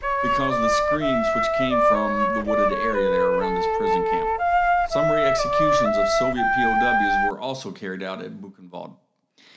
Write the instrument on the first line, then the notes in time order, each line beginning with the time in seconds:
flute
0.01 C#5
0.49 D5
1.00 E5
1.70 D5
1.94 C#5
2.46 D5
2.69 C#5
2.93 B4
3.40 A4
4.38 F5
4.90 E5
5.38 D5
5.84 E5
6.36 G5